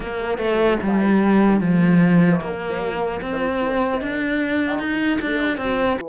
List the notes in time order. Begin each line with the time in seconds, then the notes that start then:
0.00 A#3
0.37 A3
0.83 G3
1.60 F3
2.40 A#3
3.21 C4
4.01 D4
4.79 D#4
5.21 D4
5.57 C4